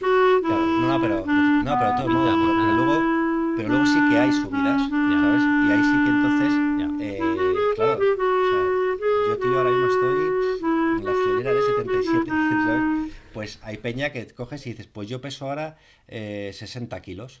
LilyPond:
\new Staff \with { instrumentName = "clarinet" } { \time 4/4 \tempo 4 = 147 fis'4 e'2 d'4 | b4 e'2.~ | e'4 d'2 cis'4 | d'1~ |
d'4. e'8 fis'8 gis'8 a'8 g'8 | fis'2 gis'4 fis'4~ | fis'2 e'4 fis'4 | gis'4 fis'8 e'8 dis'2 | }